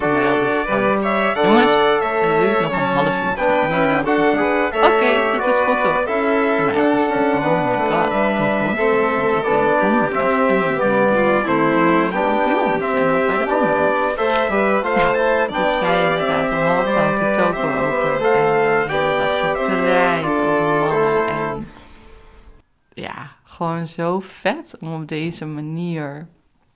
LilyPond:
<<
  \new Staff \with { instrumentName = "trumpet" } { \time 4/4 \tempo 4 = 89 d''4. e''8 fis''4 e''4 | a''4 g''4 fis''4 e''4 | d''4 e''4 fis''2 | e''2 d''4 e''4 |
d''4 c''4 g''4 e''4 | d''4 e''4 f''8 a''8 g''8 f''8 | e''4 d''4 e''4 f''4 | g''4 e''4 d''4 c''4 | }
  \new Staff \with { instrumentName = "violin" } { \time 4/4 a'4 b'8 cis''8 d''4 cis''4~ | cis''4 b'4 a'8 b'8 cis''4 | b'4 a'2 b'4~ | b'4 a'4. g'4.~ |
g'8 f'8 e'4 g'2~ | g'4 c''8 b'8 c''4 d''4~ | d''8 c''4 b'8 c''2 | d''4 c''4 a'2 | }
  \new Staff \with { instrumentName = "trombone" } { \time 4/4 fis'4 g'4 a'2 | cis'4 d'8 e'8 fis'8 gis'8 a'8 g'8 | fis'4 e'4 d'2~ | d'4 c'4 d'4 c'4 |
b4 c'4 d'4 c'4 | d'4 a'8 g'8 f'8 e'8 d'8 g'8~ | g'2. a'4 | g'2 f'4 e'4 | }
  \new Staff \with { instrumentName = "bassoon" } { \time 4/4 d'4 g4 d4 a4 | fis4 b8 cis'8 d'4 a4 | b4 cis'4 d'8 cis'8 b8 a8 | g4 a4 b4 c'4 |
g4 a4 b4 c'4 | b4 a8 g8 a4 b4 | c'4 g4 c'8 b8 a4 | b4 c'4 d'4 a4 | }
>>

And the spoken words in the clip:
En wij hadden zoiets van, jongens, het duurt nog een half uurtje. En iedereen had zoiets van, oké, dat is goed hoor. En wij hadden zoiets van, oh my god, dit wordt wat. Want iedereen is hongerig en iedereen die wil op een of andere manier ook bij ons. En ook bij de anderen. Nou, dus wij inderdaad om half twaalf die toko open. En we hebben de hele dag gedraaid als een malle. En ja, gewoon zo vet om op deze manier